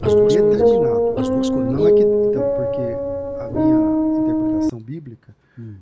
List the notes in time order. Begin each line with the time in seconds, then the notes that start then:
0.03 G#3
0.58 A#3
1.16 C4
1.76 G#3
2.35 C#4
3.55 D#4